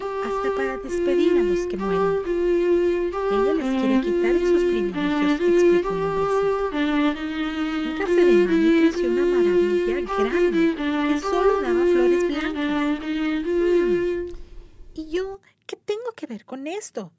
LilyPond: \new Staff \with { instrumentName = "viola" } { \time 4/4 \tempo 4 = 134 g'2 f'2 | g'4 f'2 g'4 | c'4 f'2 d'4 | f'4 g'2 d'4 |
dis'2 f'4 e'4 | f'2~ f'8 g'8 f'8 e'8 | d'4 g'4 f'4. dis'8 | d'4 dis'4 f'2 | }